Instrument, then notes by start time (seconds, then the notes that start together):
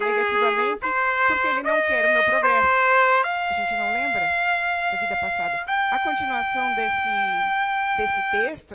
trumpet
0.00 G#4
0.82 C5
1.64 D#5
2.43 C5
3.23 F5
5.67 G5